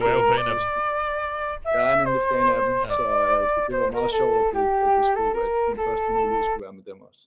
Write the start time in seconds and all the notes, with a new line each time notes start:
0.00 A#4
0.36 D5
1.64 E5
2.05 C5
2.88 D5
3.71 C5
3.93 A#4
4.12 A4
4.54 G4
5.15 A4
5.33 A#4
5.77 A4